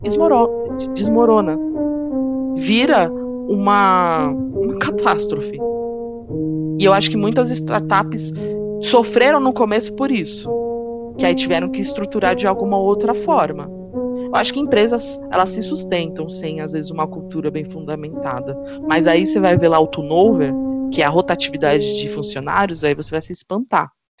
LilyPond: \new Staff \with { instrumentName = "tuba" } { \time 4/4 \tempo 4 = 86 gis8 ais8 c'8 d'8 dis'8 d'8 c'4 | b2 c'8 g8 gis4 | ais4 dis2. | gis2. ais4 |
c'4 cis'8 b8 ais8 gis8 fis4 | b4 cis'4 fis2~ | fis2 cis'4 dis'4 | cis'4 c'4 cis'4 gis4 | }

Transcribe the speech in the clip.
Esmorou, desmorona. Vira uma, uma catástrofe. E eu acho que muitas startups sofreram no começo por isso, que aí tiveram que estruturar de alguma outra forma. Eu acho que empresas, elas se sustentam sem, às vezes, uma cultura bem fundamentada. Mas aí você vai ver lá o turnover, que é a rotatividade de funcionários, aí você vai se espantar.